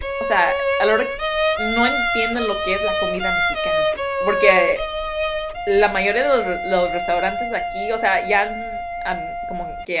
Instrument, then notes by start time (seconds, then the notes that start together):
violin
0.01 C#5
1.18 D#5
1.56 F5
2.37 D#5
3.19 F5
3.54 D#5
3.96 C#5
4.75 D#5
5.54 F5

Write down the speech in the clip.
o sea, a la hora no entienden lo que es la comida mexicana. Porque la mayoría de los, los restaurantes de aquí, o sea, ya han, han como que